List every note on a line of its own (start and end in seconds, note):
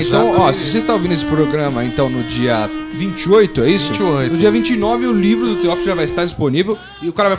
0.00 0.53 F4
0.53 1.06 D#4
1.06 1.57 D4
1.57 3.66 D#4
3.66 4.18 D4
4.21 4.73 E4
4.73 6.30 F4